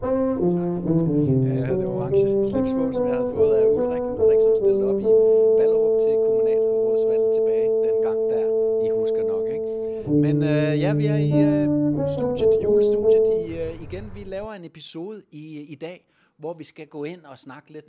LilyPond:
\new Staff \with { instrumentName = "tuba" } { \time 4/4 \tempo 4 = 143 c'4 f4 e8 d8 c4 | fis4 g4 c'4 b4 | a4 b4 a4 g4 | a1~ |
a1~ | a1 | d2. d'4~ | d'8 cis'8 b8 a8 gis4 a4 | }